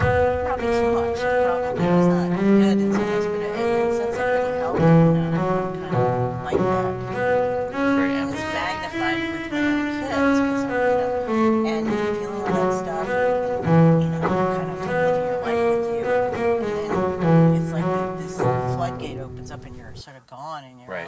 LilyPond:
\new Staff \with { instrumentName = "double bass" } { \time 4/4 \tempo 4 = 101 b4 ais4 b4 f4 | g4 gis4 ais4 b4 | e4 fis4 b,4 fis4 | b4 cis'4 dis'4 e'4 |
d'4 cis'4 b4 a4 | gis4 fis4 b4 e4 | fis4 b4 ais4 b8 ais8 | gis8 fis8 e4 fis4 b,4 | }